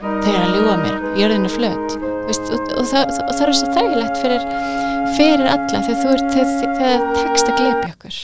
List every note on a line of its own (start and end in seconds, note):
0.00 0.98 G3
0.00 2.97 D#4
0.00 1.00 A#4
0.00 0.99 D#5
0.99 1.99 G#3
0.99 6.90 G#4
0.99 1.48 B4
1.49 1.98 A#4
2.00 2.97 G#2
2.00 2.96 C5
2.96 5.92 C#3
2.96 7.86 C#4
2.96 6.89 F5
5.92 6.86 C#4
6.86 7.85 A#3
6.86 7.86 A#4
6.86 7.86 G5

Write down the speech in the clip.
þeir eru að ljúa mér jörðin er flöt. Veist, og, og, það, og það er svo þægilegt fyrir, fyrir alla þegar þú ert þegar, þegar tekst að glepi okkur.